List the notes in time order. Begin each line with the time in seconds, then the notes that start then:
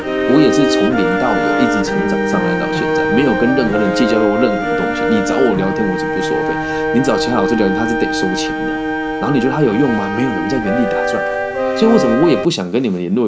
0.00 C4 D#4 G4 D#5
0.92 A#3 D4 A#4 F5
1.40 G#3
1.85 G3 D#4 G5
2.34 F3
2.75 D#3
3.23 C5
3.46 D5
3.69 G#3 C5 F5
4.61 A#3 D4 A#4
5.55 D#3 D#4 G5
9.72 D#4
10.62 B3 G4 D5
11.53 C4 C5 D#5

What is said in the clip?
我也是从零到有，一直成长上来到现在，没有跟任何人计较过任何东西。你找我聊天，我是不收费；你找其他老师聊天，他是得收钱的。然后你觉得他有用吗？没有，你们在原地打转。所以为什么我也不想跟你们联络？